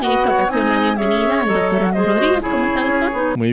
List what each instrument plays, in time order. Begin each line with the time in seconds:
0.00 bassoon B3, clarinet F#4, oboe D#5, flute F#5
0.28 oboe C#5
0.48 bassoon C4, clarinet D#4, oboe D#5, flute G#5
0.96 bassoon C#4, clarinet G#4, oboe C#5, flute E5
1.45 bassoon F#3, clarinet A4, flute D#5
1.72 flute E5
1.83 flute F#5
1.92 bassoon G#3, clarinet G#4, oboe C5, flute D#5
2.15 clarinet F#4
2.39 bassoon C#3, clarinet E4, oboe G#4, flute C#5
2.87 bassoon C#4
3.13 bassoon B3, clarinet D#4